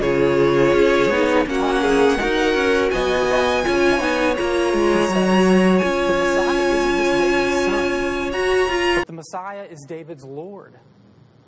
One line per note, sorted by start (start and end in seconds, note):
0.00 0.72 C#3
0.00 1.11 F4
0.00 1.45 G#4
0.00 1.45 C#5
0.73 1.09 C#4
1.09 1.45 B3
1.09 1.45 D#4
1.45 2.18 A#3
1.45 2.17 C#4
1.45 1.81 F#4
1.45 2.90 F#5
1.81 2.17 G#4
2.19 2.54 D#4
2.19 3.64 F#4
2.19 2.92 A#4
2.54 2.91 C#4
2.90 3.64 B3
2.90 3.65 D#5
2.90 4.34 G#5
3.64 3.99 C#4
3.64 3.97 F4
3.64 9.03 C#5
3.97 4.36 B3
3.97 4.33 D#4
4.37 4.73 A#3
4.37 5.09 F4
4.37 5.77 A#5
4.73 5.08 G#3
5.08 5.81 F#3
5.08 5.81 F#4
5.77 8.33 C#4
5.77 8.32 F4
5.77 8.30 G#5
8.32 8.69 F#4
8.32 9.03 A#5
8.69 9.03 F4